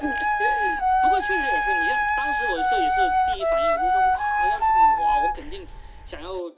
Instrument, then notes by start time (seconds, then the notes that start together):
flute
0.00 G#5
0.79 F#5
1.19 G#5
2.55 F#5
3.39 E5
3.76 F#5
4.17 G#5
4.60 A5
4.97 G#5